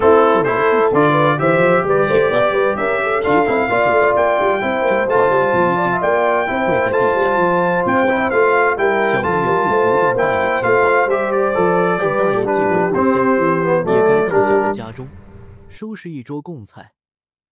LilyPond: <<
  \new Staff \with { instrumentName = "trumpet" } { \time 4/4 \tempo 4 = 130 a'4 c''4 d''4 e''4 | d''2 e''4 f''4~ | f''4 g''2 a''4~ | a''4 g''2 a''4~ |
a''4 g''4 f''4 g''4 | a''2 g''4 f''4 | e''8 d''2~ d''8 b'4 | c''2 d''4 ais'4 | }
  \new Staff \with { instrumentName = "horn" } { \time 4/4 e'4 a'4. b'8 c''4 | b'8 c''8 d''8 b'8 ais'8 a'4. | d''2 c''2~ | c''8 d''16 e''16 d''4 c''2~ |
c''2. ais'4 | a'8 ais'8 c''2.~ | c''2 b'8. a'16 g'4~ | g'2 a'4 g'4 | }
  \new Staff \with { instrumentName = "trombone" } { \time 4/4 c'4 e'4 f'4 g'4~ | g'2. f'8 e'8 | f'2 e'4 f'4~ | f'2 e'4 f'4~ |
f'4. e'8 f'4 e'4 | f'2 e'4 f'4 | g'4 a'4 g'4 d'4 | c'4. b8 a4 d'4 | }
  \new Staff \with { instrumentName = "tuba" } { \time 4/4 a2 d4 e8 f8 | g8 a8 b8 g8 cis'4 d'8 c'8 | ais8 a8 ais8 g8 c'8 ais8 a8 g8 | f4 ais4 c'8 ais8 a8 g8 |
f4 c'4 a4 g4 | f8 g8 a4 ais4 a4 | g4 f4 g4. f8 | c'4 e4 fis4 g4 | }
>>